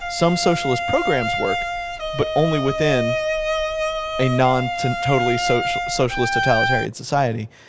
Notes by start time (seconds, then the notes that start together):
0.00 F5
1.99 D#5
4.43 F5
6.08 G5